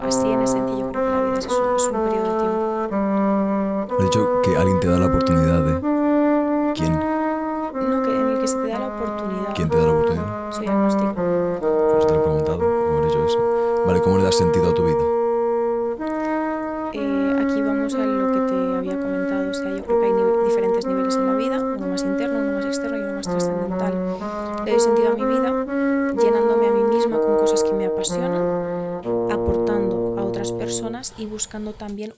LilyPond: \new Staff \with { instrumentName = "bassoon" } { \time 4/4 \tempo 4 = 62 c4 c'8 b8 a4 g4 | b4 c'4 d'4 dis'4 | c'4 gis4 ais8 gis8 g8 f8 | dis4 ais2.~ |
ais8 dis'4 cis'4 c'4 cis'8~ | cis'8 ais4 c'4 cis'4. | f8 fis8 gis8 ais8 c'8 cis'8 ais4 | dis4 f4 ais,2 | }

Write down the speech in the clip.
así en esencia yo creo que la vida es eso, es un periodo de tiempo. Has dicho que alguien te da la oportunidad de... ¿Quién? No, que en el que se te da la oportunidad. ¿Quién te da la oportunidad? Soy agnóstica. Por eso te lo he preguntado, como has dicho eso. Vale, ¿cómo le das sentido a tu vida? Eh, aquí vamos a lo que te había comentado. O sea, yo creo que hay nive- diferentes niveles en la vida, uno más interno, uno más externo y uno más trascendental. Le doy sentido a mi vida llenándome a mí misma con cosas que me apasionan, aportando a otras personas y buscando también